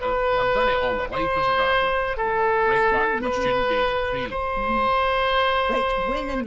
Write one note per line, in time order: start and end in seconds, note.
0.00 1.07 B4
1.11 2.16 C5
2.16 3.21 A4
3.21 4.28 B4
4.30 6.44 C5